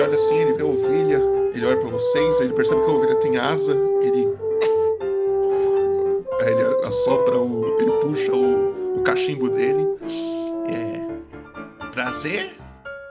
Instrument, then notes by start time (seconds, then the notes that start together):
horn
0.00 A4
0.59 G4
1.58 A4
1.90 B4
2.48 A4
3.43 G4
4.39 A4
4.98 G4
6.25 C5
6.86 B4
7.50 A4
8.11 G4
8.74 F#4
9.35 G4
10.00 E4